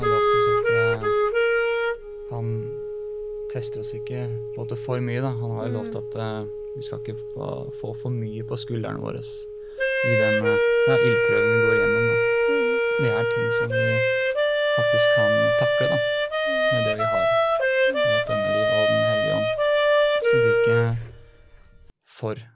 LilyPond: \new Staff \with { instrumentName = "clarinet" } { \time 4/4 \tempo 4 = 92 gis'4 ais'8 gis'8 ais'4 gis'4~ | gis'1~ | gis'1~ | gis'2. c''4 |
ais'1~ | ais'4 c''4 d''2~ | d''4 dis''4 e''4 c''8 d''8 | dis''2 d''4 ais'4 | }